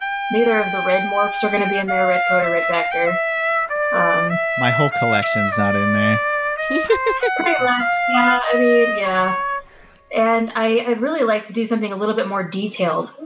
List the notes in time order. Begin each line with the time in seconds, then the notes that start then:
0.00 G5
1.87 F5
2.43 E5
2.76 F5
2.91 G5
3.06 E5
3.69 D5
4.29 E5
4.91 F5
5.22 E5
5.51 D5
6.56 D#5
6.89 C5
7.20 F#5
7.79 F5
8.44 D#5
9.03 C#5